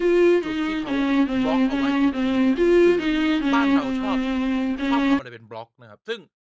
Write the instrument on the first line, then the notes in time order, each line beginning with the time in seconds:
viola
0.00 F4
0.42 D#4
0.87 C#4
1.27 C4
1.69 C#4
2.12 C4
2.57 F4
2.98 D#4
3.40 C#4
3.80 C4
4.79 C#4